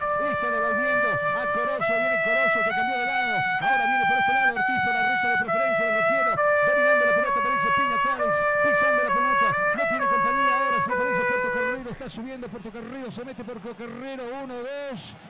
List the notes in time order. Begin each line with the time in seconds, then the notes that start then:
0.00 D5
1.79 E5
2.70 F#5
3.61 G5
4.55 F#5
5.47 E5
6.36 D5
7.24 C#5
8.18 D5
9.07 C#5
9.52 D5
9.77 E5
9.98 C#5
10.88 B4